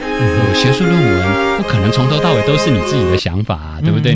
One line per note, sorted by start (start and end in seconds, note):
0.00 0.78 C4
0.00 0.80 D#4
0.00 1.22 G#4
0.00 0.80 G#5
0.78 1.58 C#4
0.78 1.22 F4
0.78 1.60 F5
1.22 1.60 G4
1.22 1.61 A#4
1.58 3.18 G#3
1.58 2.80 G#4
1.58 3.19 C5
1.58 3.19 D#5
2.82 3.19 F#4